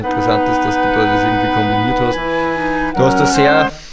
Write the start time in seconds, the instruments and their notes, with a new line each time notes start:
0.00 bassoon B3, clarinet D#4, oboe B4, flute F#5
2.12 bassoon E3, flute G#5
2.19 clarinet E4
2.54 clarinet D#4
2.91 bassoon F#3, clarinet C#4, oboe A#4, flute F#5
3.33 bassoon G#3, oboe C5